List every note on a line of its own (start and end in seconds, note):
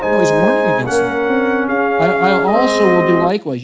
0.00 0.86 G#3
0.00 0.83 D#4
0.00 0.82 C5
0.00 0.84 G#5
0.85 1.28 A#3
0.85 2.49 C#4
0.85 1.67 A#4
0.85 1.68 F#5
1.28 1.69 C4
1.67 2.50 C#4
1.67 2.90 G#4
1.67 2.46 F5
2.46 3.30 G#3
2.46 3.30 C4
2.46 3.29 D#5
2.91 3.30 F#4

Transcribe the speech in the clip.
No, he's warning against that. I, I also will do likewise.